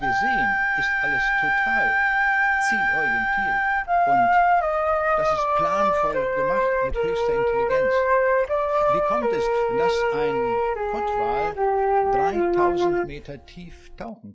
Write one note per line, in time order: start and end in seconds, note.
0.00 3.85 G5
3.86 4.61 F5
4.61 5.36 D#5
5.36 6.13 D5
6.13 6.90 C5
6.94 7.69 A#4
7.69 8.46 C5
8.48 9.22 D5
9.22 10.75 A#4
10.75 11.52 G#4
11.55 12.32 G4
12.32 13.09 F4